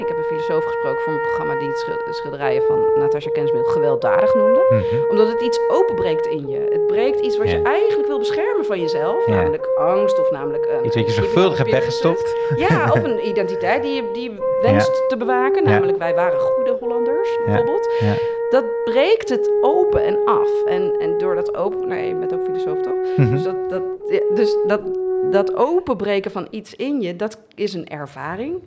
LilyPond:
\new Staff \with { instrumentName = "horn" } { \time 4/4 \tempo 4 = 75 ais'2. a'4 | ais'4 c''4 ais'2 | gis'2. ais'4 | c''4 ais'2.~ |
ais'2 c''4 g'4 | c''4 ais'2. | gis'2. fis'4~ | fis'2 gis'4 fis'4 | }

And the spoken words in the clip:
Ik heb een filosoof gesproken voor mijn programma die het schilderijen van Natasha Kensmil gewelddadig noemde. Mhm. Omdat het iets openbreekt in je. Het breekt iets wat je eigenlijk wil beschermen van jezelf, namelijk angst of namelijk... Een, iets wat je zorgvuldig hebt weggestopt. Ja, of een identiteit die je, die wenst te bewaken, namelijk wij waren goede Hollanders, bijvoorbeeld. Dat breekt het open en af. En, en door dat open... Nee, je bent ook filosoof, toch? Mhm. Dus dat... dat dus dat dat openbreken van iets in je, dat is een ervaring.